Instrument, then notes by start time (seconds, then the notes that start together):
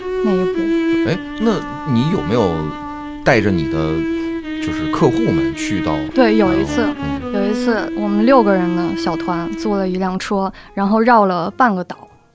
viola
0.00 F#4
0.54 E4
1.10 D4
3.35 E4
4.43 D#4
4.98 E4
5.53 D#4
6.14 E4
6.67 D4
6.95 C#4
7.20 B3
7.76 E4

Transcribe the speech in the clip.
那一部。哎，那你有没有带着你的就是客户们去到？对，有一次，嗯，有一次我们六个人的小团坐了一辆车，然后绕了半个岛。